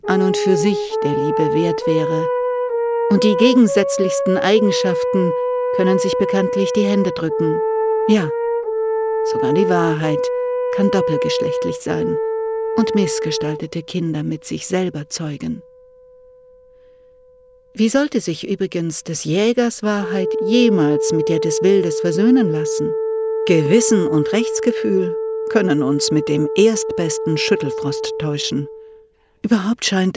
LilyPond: \new Staff \with { instrumentName = "horn" } { \time 4/4 \tempo 4 = 66 gis'4 a'4 b'4 ais'8 b'8 | cis''4 b'2. | a'4 ais'8 a'4. b'4~ | b'4 a'2 b'4~ |
b'1~ | b'2 a'2~ | a'1~ | a'1 | }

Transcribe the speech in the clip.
an und für sich der Liebe wert wäre, und die gegensätzlichsten Eigenschaften können sich bekanntlich die Hände drücken. Ja, Sogar die Wahrheit kann doppelgeschlechtlich sein und missgestaltete Kinder mit sich selber zeugen. Wie sollte sich übrigens des Jägers Wahrheit jemals mit der des Wildes versöhnen lassen? Gewissen und Rechtsgefühl können uns mit dem erstbesten Schüttelfrost täuschen. Überhaupt scheint